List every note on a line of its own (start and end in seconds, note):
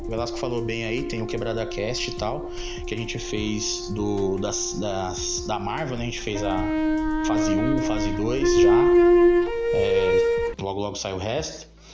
0.00 6.32 F4
6.33 8.41 D#4
8.41 9.46 F4
9.46 10.52 A#4